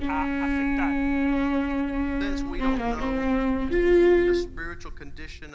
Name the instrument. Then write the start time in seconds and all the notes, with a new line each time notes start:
viola
0.00 C#4
2.59 C4
2.77 A#3
3.00 C4
3.71 F4